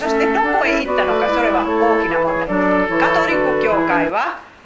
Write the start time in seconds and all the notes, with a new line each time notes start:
0.00 A3 C#4 A4 E5
0.42 D4 F#5
0.62 C#4 E4 E5
0.84 B3 F#4 B4 D5
1.06 A3
1.25 G#3 E4
1.63 A3 A4 C#5
2.07 E3 B4
2.26 G#4 C#5
2.47 F#3 D4 A4 D5
2.87 E3 E4 C#5
3.27 D3 F#4 B4
3.69 E3 E4 G#4
3.88 D4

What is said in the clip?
そしてどこへ行ったのかそれは大きな問題です。カトリック教会は